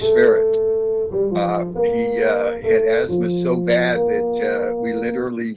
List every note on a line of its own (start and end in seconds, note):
0.00 1.09 A3
1.11 1.30 G3
1.30 1.74 F3
1.75 2.63 A#3
2.63 3.07 A3
3.08 3.93 F3
3.93 5.25 A#3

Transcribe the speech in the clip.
spirit. Uh, he, he had asthma so bad that, we literally